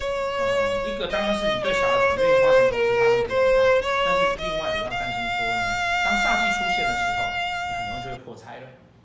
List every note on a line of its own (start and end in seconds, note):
0.00 1.07 C#5
1.10 1.63 D#5
1.63 2.17 C#5
2.17 2.71 C5
2.71 3.25 A#4
3.29 3.82 C5
3.82 4.36 C#5
4.38 4.90 D#5
4.90 8.17 F5